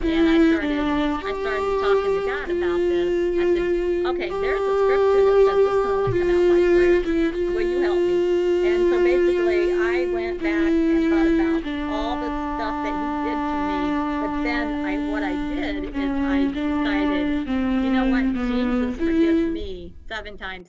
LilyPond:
\new Staff \with { instrumentName = "viola" } { \time 4/4 \tempo 4 = 98 e'4 d'4 g'2 | f'2. g'4~ | g'2 f'4. e'8 | f'1~ |
f'4 e'2 d'4~ | d'1~ | d'2 cis'4 d'4~ | d'8 c'4. b4 e'4 | }